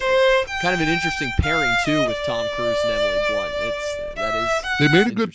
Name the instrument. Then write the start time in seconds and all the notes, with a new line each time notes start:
violin
0.00 C5
0.47 G5
1.42 F5
1.84 D#5
2.07 D5
4.16 E5
4.63 F#5